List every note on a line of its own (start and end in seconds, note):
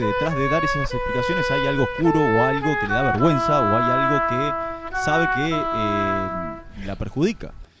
0.00 0.29 B4
0.29 0.86 C#5
0.89 2.03 B4
2.03 2.61 A4
2.61 2.88 G#4
2.88 3.17 F#4
3.18 4.91 E4
4.91 5.48 F#4
5.49 6.64 E4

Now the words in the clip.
detrás de dar esas explicaciones hay algo oscuro o algo que le da vergüenza o hay algo que sabe que eh, la perjudica.